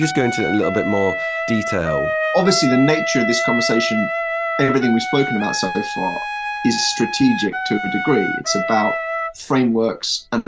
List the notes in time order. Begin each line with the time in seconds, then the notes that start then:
0.00 F#5
0.61 E5
1.84 D#5
2.44 E5
4.80 F#5
5.39 G#5
7.51 F#5
8.44 E5